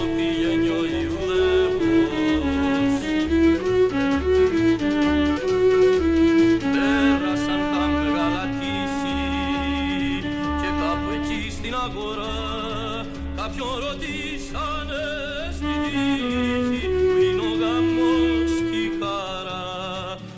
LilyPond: \new Staff \with { instrumentName = "viola" } { \time 4/4 \tempo 4 = 100 e'2 fis'4 e'8 dis'8 | cis'4 dis'8 e'8 fis'8 cis'8 fis'8 e'8 | d'4 fis'4 e'4 cis'4 | d'2 cis'2~ |
cis'4 d'2 cis'4~ | cis'1~ | cis'2 d'8 cis'8 b4 | fis'4 e'2. | }